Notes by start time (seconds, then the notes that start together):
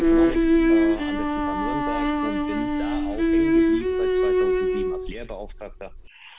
0.00 E3
0.33 E4
0.98 D4
3.18 E4
3.80 F#4